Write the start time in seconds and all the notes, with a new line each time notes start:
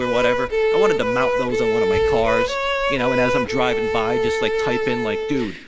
0.00 B4
0.50 A4
1.00 B4
1.50 A4
2.24 B4
2.47 C#5
2.96 B4
3.47 A4